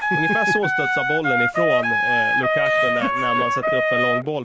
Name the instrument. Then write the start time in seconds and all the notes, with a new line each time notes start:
trumpet
0.00 G#5
0.61 F#5
1.23 F5
1.54 D#5
1.82 G#5
2.42 D#5
3.00 C#5
3.62 D#5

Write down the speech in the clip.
Ungefär så studsar bollen ifrån eh, Lukaku när, när man sätter upp en lång boll